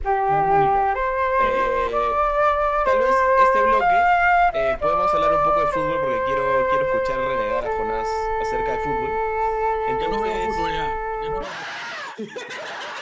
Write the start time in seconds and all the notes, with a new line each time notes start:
0.04 G4
0.94 C5
1.91 D5
2.85 C5
3.80 F5
4.52 E5
4.81 D5
5.71 C5
7.64 A4